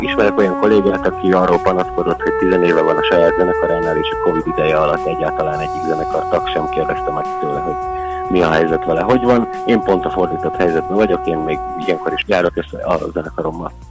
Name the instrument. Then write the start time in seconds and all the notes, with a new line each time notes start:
trombone
0.00 C#4
1.09 F#4
2.19 A4
4.44 F#4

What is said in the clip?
Ismerek olyan kollégát, aki arról panaszkodott, hogy 10 éve van a saját zenekaránál, és a Covid ideje alatt egyáltalán egyik zenekartag sem kérdezte meg tőle, hogy mi a helyzet vele, hogy van. Én pont a fordított helyzetben vagyok, én még ilyenkor is járok össze a zenekarommal.